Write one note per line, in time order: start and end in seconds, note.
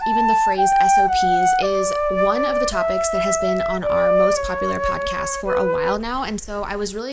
0.00 0.55 A5
0.56 1.08 G5
1.08 1.61 F#5
1.61 2.70 D5
2.71 3.80 E5
3.82 4.35 D5
4.35 5.44 C#5
5.45 6.00 B4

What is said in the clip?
even the phrase SOPs is one of the topics that has been on our most popular podcast for a while now. And so I was really